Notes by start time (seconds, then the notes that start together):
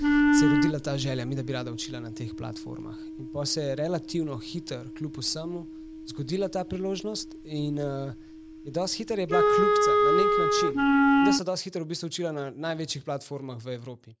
0.00 D4
0.71 D#4
9.29 G#4
10.73 C#4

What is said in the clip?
Se je rodila ta želja, mi da bi rada učila na teh platformah. In pa se je relativno hiter, kljub vsemu, zgodila ta priložnost, in uh, je dosti hiter, je bila kljukca na nek način. Mi da so dosti hiter v bistvu učila na največjih platformah v Evropi.